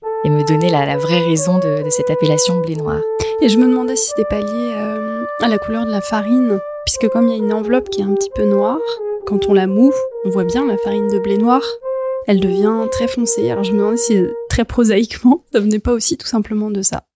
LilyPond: \new Staff \with { instrumentName = "horn" } { \time 4/4 \tempo 4 = 132 a'2 b'4 cis''4 | b'2 a'2~ | a'4 d''2.~ | d''2.~ d''16 c''8.~ |
c''16 ais'8 gis'8 g'4 c''4 ais'8 gis'16~ | gis'16 g'4 c''4 ais'4.~ ais'16~ | ais'2 c''4 g'4 | c''4 ais'2. | }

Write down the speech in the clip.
et me donner la, vraie raison de, cette appellation blé noir. Et je me demandais si c'était pas lié à la couleur de la farine, puisque comme il y a une enveloppe qui est un petit peu noire, quand on la moue, on voit bien la farine de blé noir, elle devient très foncée. Alors je me demandais si très prosaïquement, ça venait pas aussi tout simplement de ça.